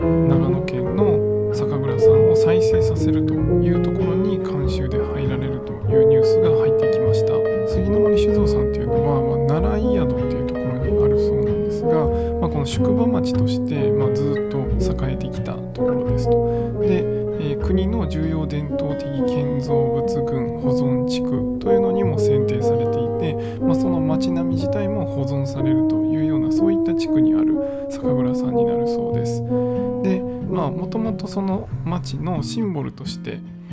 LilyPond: \new Staff \with { instrumentName = "tuba" } { \time 4/4 \tempo 4 = 61 e8 fis8 gis4 a4 dis8 f8 | fis4 gis4 a2 | gis4 ais4 b4 gis4 | ais4 b4 gis4 fis4 |
b8 ais8 gis4 fis4 cis'8 b8 | ais4 b4 ais8 gis8 ais4 | c'4 cis'4 dis'4 e'8 dis'8 | cis'8 b8 ais4 b4 fis4 | }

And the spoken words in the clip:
長野県の酒蔵さんを再生させるというところに監修で入られるというニュースが入ってきました。杉の森酒造さんっていうのは、まあ、奈良井宿っていうところにあるそうなんですが、まあ、この宿場町として、まあ、ずっと栄えてきたところですと。でえー、国の重要伝統的建造物群保存地区というのにも選定されていて、まあ、その町並み自体も保存されるというようなそういった地区にある酒蔵さんになるそうです。でまあもともとその町のシンボルとして